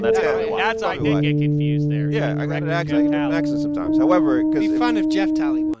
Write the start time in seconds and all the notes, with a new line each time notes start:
0.00 A3
0.99 D3
2.88 D4
3.84 D#4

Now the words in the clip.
that's Yeah. probably why. That's I Probably did why. get confused there. Yeah, I got Corrected an accent. I Jeff get different Talley. accents sometimes. However, Be because fun if Jeff Talley won.